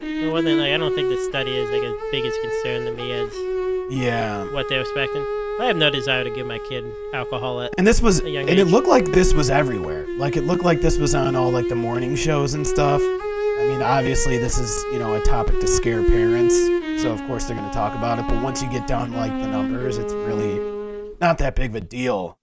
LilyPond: \new Staff \with { instrumentName = "viola" } { \time 4/4 \tempo 4 = 91 dis'8 e'8 fis'4 gis'4 a'4~ | a'8 gis'8 fis'4 gis'2~ | gis'1~ | gis'16 fis'2. f'8.~ |
f'2. fis'4 | gis'4 ais'4 gis'4. fis'8 | f'4. dis'8 cis'2~ | cis'4 c'4 gis2 | }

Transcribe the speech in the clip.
it wasn't like I don't think the study is like as big as concern to me as yeah. what they're expecting. But I have no desire to give my kid alcohol at And this was, and young it looked like this was everywhere. Like it looked like this was on all like the morning shows and stuff. I mean, obviously this is you know a topic to scare parents, so of course they're going to talk about it. But once you get down like the numbers, it's really not that big of a deal.